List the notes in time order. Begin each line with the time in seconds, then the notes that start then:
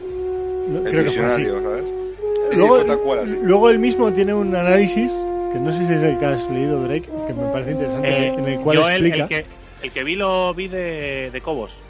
0.00 F#4
2.18 G#4
3.24 F#4
4.34 F4
7.09 D#4
7.34 C#4
7.63 C4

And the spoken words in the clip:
No, El creo que fue así. ¿sabes? Luego, cual así. luego él mismo tiene un análisis, que no sé si es el que has leído, Drake, que me parece interesante, eh, en el cual yo el, explica... el que, el que vi lo vi de, de Cobos.